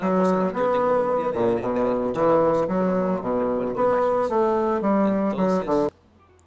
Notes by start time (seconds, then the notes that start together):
0.01 F#3
0.53 B3
1.34 A#2
1.61 B2
2.14 E3
2.68 F#3
3.21 B2
3.75 B3
4.29 A3
4.81 G3
5.36 F#3
5.66 D3